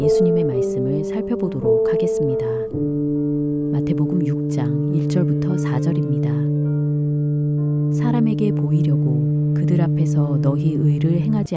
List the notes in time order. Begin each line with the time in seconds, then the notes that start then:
0.00 A3
0.51 G3
1.61 A3
2.73 D3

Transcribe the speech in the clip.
예수님의 말씀을 살펴보도록 하겠습니다. 마태복음 6장 1절부터 4절입니다. 사람에게 보이려고 그들 앞에서 너희 의를 행하지